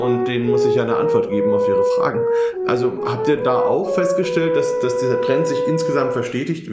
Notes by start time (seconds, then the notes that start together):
0.00 F#4
0.44 G#4
0.87 A#4
1.27 B4
2.12 A#4
2.52 F#4
2.96 G#4
3.16 A4
3.37 B4
3.82 C#5
4.22 B4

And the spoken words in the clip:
und denen muss ich ja eine Antwort geben auf ihre Fragen. Also habt ihr da auch festgestellt, dass, dass dieser Trend sich insgesamt verstetigt,